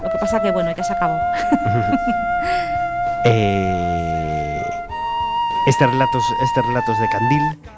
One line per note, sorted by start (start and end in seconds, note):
0.00 0.75 E5
0.77 4.89 F5
4.89 6.76 A#5
6.76 7.51 A5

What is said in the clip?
Lo que pasa que bueno, ya se acabó. Eh, este relatos, este relatos de Candil